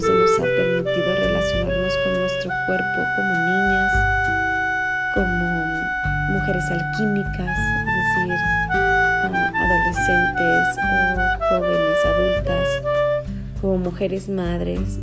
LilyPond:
\new Staff \with { instrumentName = "clarinet" } { \time 4/4 \tempo 4 = 145 a'4 b'4 d''2 | cis''2 fis''2~ | fis''1~ | fis''1~ |
fis''2 gis''4 a''4 | gis''4 fis''4. g''8 a''4 | g''4 fis''4 g''4 fis''8 e''8 | d''2 cis''4 d''4 | }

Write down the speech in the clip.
se nos ha permitido relacionarnos con nuestro cuerpo como niñas, como mujeres alquímicas, es decir, adolescentes o jóvenes adultas, como mujeres madres